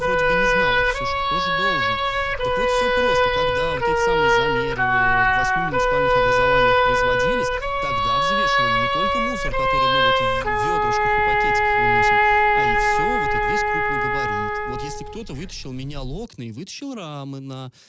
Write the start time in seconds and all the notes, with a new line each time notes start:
0.00 B4
0.94 C#5
2.39 B4
3.80 A#4
4.77 F#4
5.72 B4
7.61 C#5
9.52 C5
10.45 G#4